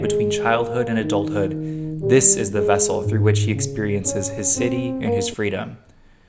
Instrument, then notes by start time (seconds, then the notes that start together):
tuba
0.00 G#3
0.49 A#3
1.00 D#3
2.00 G3
2.54 G#3
3.03 G#2
3.54 C#3
4.04 C#4
4.55 C4
5.05 A#3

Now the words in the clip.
between childhood and adulthood, this is the vessel through which he experiences his city and his freedom.